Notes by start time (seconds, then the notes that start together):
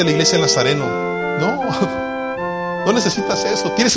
0.00 G3 A#3 G4 E5
0.79 F3 C4 A4 F5
1.19 D4
1.58 C4 E4 C5 G5
2.36 F3 F4 A5
2.77 E4
3.14 G3 D4 B4 G5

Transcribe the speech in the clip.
de la iglesia de Nazareno. No, No necesitas eso. Tienes